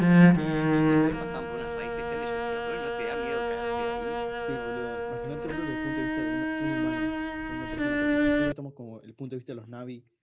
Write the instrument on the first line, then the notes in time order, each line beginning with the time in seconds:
cello
0.00 F3
0.35 D#3
1.12 A#3
5.50 D#4
7.78 D4